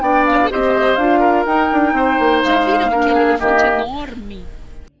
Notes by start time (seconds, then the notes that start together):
0.00 B3 D4 D5 G5
0.25 F5
0.49 C4 G4 C5 D#5
0.95 D4 F4 F5
1.19 A#4
1.45 D#4 G5
1.72 D4
1.92 C4 C5
2.19 A#3
2.43 G#3 F5
2.90 A#3 D4 A#4
3.13 G#4
3.38 D#3 A#3 G4 D#5